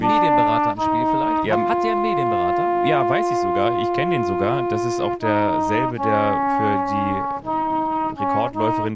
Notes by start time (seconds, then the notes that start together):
0.00 D4
0.74 D#4
1.47 F4
5.18 D#4
5.93 C#4
7.42 D#4
8.13 C#4
8.52 D#4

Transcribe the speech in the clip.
ein Medienberater im Spiel vielleicht? Ja, hat, hat der einen Medienberater? Ja, weiß ich sogar. Ich kenne den sogar. Das ist auch derselbe, der für die äh, Rekordläuferin,